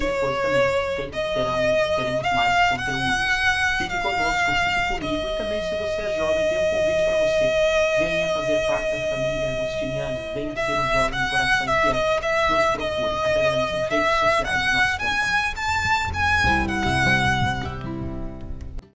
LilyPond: \new Staff \with { instrumentName = "violin" } { \time 4/4 \tempo 4 = 108 cis''2 dis''2 | f''4 fis''2 f''4~ | f''4 dis''2.~ | dis''1~ |
dis''2. e''4 | fis''4 e''8 dis''8 e''4 dis''4~ | dis''4 e''4 fis''4 gis''4 | a''4 gis''4 fis''2 | }